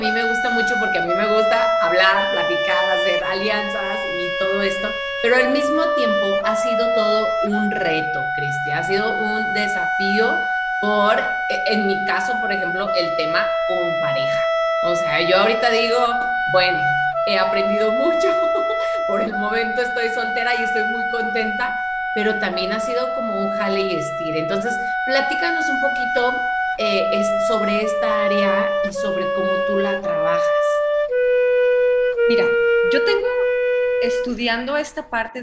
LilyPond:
\new Staff \with { instrumentName = "clarinet" } { \time 4/4 \tempo 4 = 56 fis''4 e''4 d''4 cis''4~ | cis''4 d''4 e''4 fis''4~ | fis''1 | e''2. fis''4 |
e''2 fis''2~ | fis''4 e''2 fis''4~ | fis''4 e''4 d''4 cis''4 | d''4 b'4 ais'4 b'4 | }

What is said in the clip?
mí me gusta mucho porque a mí me gusta hablar, platicar, hacer alianzas y todo esto, pero al mismo tiempo ha sido todo un reto, Cristi, ha sido un desafío por, e, en mi caso, por ejemplo, el tema con pareja. O sea, yo ahorita digo, bueno, he aprendido mucho, por el momento estoy soltera y estoy muy contenta, pero también ha sido como un jale y estire. Entonces, platícanos un poquito eh, sobre esta área y sobre cómo tú la trabajas. Mira, yo tengo estudiando esta parte